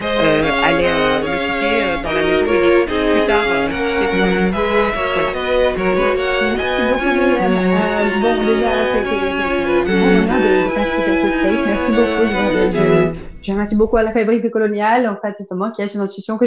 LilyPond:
<<
  \new Staff \with { instrumentName = "violin" } { \time 4/4 \tempo 4 = 146 dis''4 f''4 fis''4 f''4~ | f''4 dis''4 cis''4 dis''4 | f''4 fis''2 e''4~ | e''4 dis''4 cis''4 fis''4 |
gis''2 ais''2~ | ais''4 gis''2. | fis''4 a''4 gis''2~ | gis''4 fis''2 e''4 | }
  \new Staff \with { instrumentName = "violin" } { \time 4/4 c''4 cis''4 dis''4 cis''4~ | cis''4 ais'2 gis'4~ | gis'4 ais'2 b'4 | cis''4 b'4 ais'8 b'8 cis''4 |
dis''4 cis''2. | dis''2 cis''4. b'8 | a'4 b'2. | cis''2 b'8 a'8 gis'4 | }
  \new Staff \with { instrumentName = "viola" } { \time 4/4 gis'1~ | gis'4 fis'4 f'4 dis'4 | cis'2. gis'4 | fis'1~ |
fis'4 f'4 fis'2~ | fis'2. f'4 | cis'4 fis'4 e'2~ | e'2 dis'4 b4 | }
  \new Staff \with { instrumentName = "cello" } { \time 4/4 gis4 cis'4 c'4 cis'4~ | cis'4 dis'4 ais4 c'4 | cis'4 ais4 fis4 gis4 | ais4 b4 fis8 gis8 ais4 |
b4 cis'4 fis4 fis'8 f'8 | dis'8 cis'8 b4 cis'2 | fis4 dis'4 e'4. dis'8 | cis'8 b8 a4 b4 e4 | }
>>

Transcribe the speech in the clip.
euh, allais euh, le quitter euh, dans la mesure où il est plus tard chez toi aussi. Voilà. Merci beaucoup, Myriam. bon, déjà, c'était un grand honneur de, participer à ce space. Merci beaucoup. Je, remercie beaucoup à la Fabrique de Colonial, en fait, justement, qui est une institution que